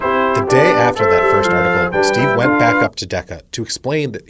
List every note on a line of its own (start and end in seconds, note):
0.00 0.48 C4
0.00 0.47 E4
0.00 0.97 G4
0.00 0.46 C5
0.47 0.96 B3
0.47 0.95 D4
0.47 0.96 D5
0.95 1.20 A3
0.95 1.91 A4
0.95 1.91 C5
0.95 1.43 E5
1.21 1.44 G3
1.43 1.92 F3
1.43 1.91 F5
1.91 2.40 G3
1.91 2.16 D4
1.91 2.39 B4
1.91 2.39 G5
2.17 2.41 E4
2.40 2.87 D4
2.40 2.87 F4
2.40 2.62 A4
2.40 2.87 F5
2.62 2.86 B4